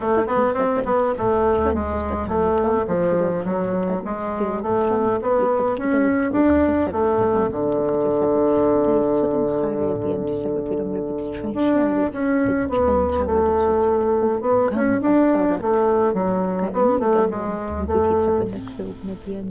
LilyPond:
\new Staff \with { instrumentName = "bassoon" } { \time 4/4 \tempo 4 = 104 a8 b8 c'8 b8 a4 gis4 | a4 f4 fis4 gis4 | a4 b4 cis'4 d'4 | a4 d2.~ |
d1 | d'4 cis'4 b4 a4~ | a4 b8 cis'8 d'4 a4 | fis4 b8 a8 gis4 a4 | }